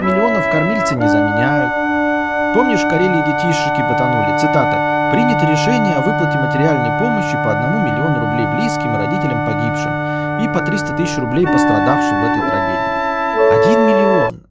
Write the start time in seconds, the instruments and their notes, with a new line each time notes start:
0.00 tuba C#4, trombone E4, horn A4, trumpet E5
0.97 tuba D4, trombone D4, trumpet F#5
2.88 tuba D3
11.43 tuba D4, trombone F#4, trumpet A5
12.40 tuba C#4, trombone E4
13.33 tuba A3, horn C#5